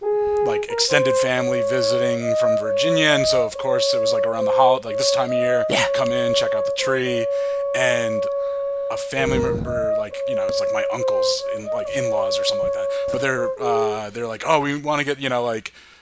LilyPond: \new Staff \with { instrumentName = "horn" } { \time 4/4 \tempo 4 = 137 gis'4. ais'8 c''4 cis''4~ | cis''4 dis''4 cis''4 dis''4 | cis''2 c''4 cis''4 | dis''4 cis''2~ cis''8 c''8 |
cis''1~ | cis''4 ais'4 dis''4 cis''4~ | cis''4 c''4 cis''8 dis''8 cis''4~ | cis''2~ cis''8 c''8 gis'4 | }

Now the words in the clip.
like extended family visiting from Virginia, and so of course it was like around the holiday, like this time of year. Yeah. Come in, check out the tree, and a family member, like you know, it's like my uncles in like in-laws or something like that. But they're uh, they're like, oh, we want to get you know like